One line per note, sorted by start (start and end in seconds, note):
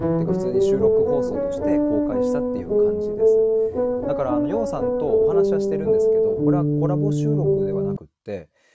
0.00 0.25 E3
0.27 0.52 F#3
0.52 0.79 G3
0.79 1.05 A3
1.05 1.31 B3
1.33 1.60 C#4
1.60 2.10 D4
2.10 2.64 B3
2.68 3.18 G#3
3.18 3.71 A3
3.75 4.01 B3
4.02 4.27 C#4
4.27 4.49 D4
4.49 4.75 C#4
4.79 5.06 B3
5.07 5.31 A3
5.31 5.84 G3
5.84 6.37 A3
6.38 7.42 D3
7.42 7.95 G3